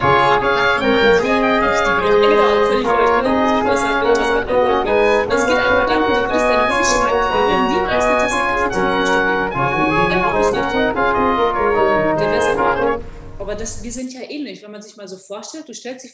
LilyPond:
<<
  \new Staff \with { instrumentName = "oboe" } { \time 4/4 \tempo 4 = 148 cis''4 f''4 g''4 gis''8 g''8 | f''4 dis''2 cis''4 | dis''4 f''4 fis''4 dis''4 | gis''4 f''4. fis''4 gis''8~ |
gis''4. ais''2 gis''8~ | gis''4. fis''2 gis''8~ | gis''2 fis''4 f''8 dis''8~ | dis''8 cis''4. c''4 ais'8 c''16 cis''16 | }
  \new Staff \with { instrumentName = "flute" } { \time 4/4 gis'4 cis''2 dis''4~ | dis''8 cis''8 c''2 ais'4 | gis'2 ais'4 fis'4 | b'4 cis''8 b'4 ais'4 dis''8~ |
dis''8 cis''4. b'8 cis''8 ais'8 dis''8~ | dis''8 cis''8 gis'8 ais'2 cis''8~ | cis''4. c''8 ais'4 gis'4 | ais'2 gis'2 | }
  \new Staff \with { instrumentName = "trombone" } { \time 4/4 f'4 gis'4 ais'4 gis'4~ | gis'2. f'4 | dis'4 cis'2 b8 cis'8 | dis'4 cis'8 fis'2~ fis'8~ |
fis'8 f'4 fis'2~ fis'8~ | fis'8 f'4 cis'2 f'8 | fis'8 gis'8 fis'16 f'16 dis'8 cis'8 dis'8 f'4~ | f'4 dis'2 f'8 cis'8 | }
  \new Staff \with { instrumentName = "tuba" } { \time 4/4 cis4 cis'4 c'8 ais8 c'4 | cis'4 gis2 ais4 | c'4 cis'4 ais4 b8 ais8 | gis4 ais8 b8 cis'8 dis'8 cis'8 b8~ |
b8 cis'8 b8 ais8 gis8 fis4 b8~ | b8 cis'4 fis2 cis8 | dis8 f8 fis8 gis8 ais8 c'8 cis'8 c'8 | ais8 gis8 g8 dis8 gis8 ais8 cis'8 ais8 | }
>>